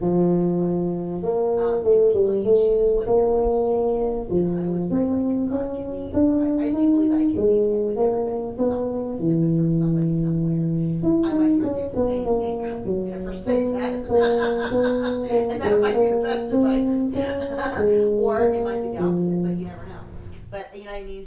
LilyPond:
\new Staff \with { instrumentName = "tuba" } { \time 4/4 \tempo 4 = 98 f2 ais4 a8 g8 | a4 ais2 f4 | c'4 cis'4 d'4 dis'4 | gis4 ais4 b4 e4~ |
e2 e'8 dis'8 cis'8 b8 | ais4 fis4 b4 ais4 | b4 ais8 gis8 ais4 c'4 | cis'4 gis4 ais4 f4 | }